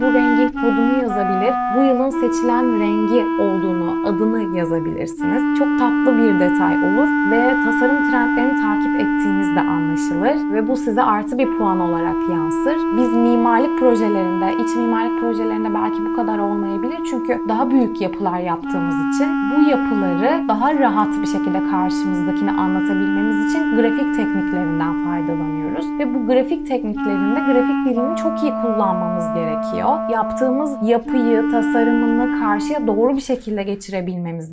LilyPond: \new Staff \with { instrumentName = "clarinet" } { \time 4/4 \tempo 4 = 58 d'8 cis'8 b4 e'2~ | e'4 d'2.~ | d'2. e'4~ | e'1~ |
e'2 cis'2 | d'1~ | d'2 cis'4 a4~ | a2 d'2 | }